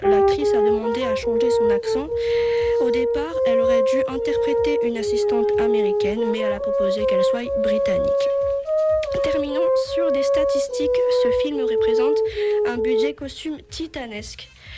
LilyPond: \new Staff \with { instrumentName = "horn" } { \time 4/4 \tempo 4 = 146 g'4 gis'4 ais'8 c''8 ais'4~ | ais'8 a'8 ais'2. | c''2 ais'2 | gis'2. ais'8 c''8 |
cis''4 c''4 cis''2~ | cis''4 dis''4 cis''4 c''4 | cis''2 b'2 | a'2 gis'4 a'4 | }